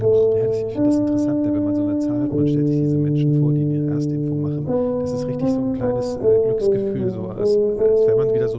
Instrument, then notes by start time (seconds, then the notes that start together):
tuba
0.00 A3
0.74 D4
2.31 D3
4.67 B3
5.40 C4
5.80 B3
6.21 A3
6.60 G3
6.97 F#3
7.38 G#3
7.77 A3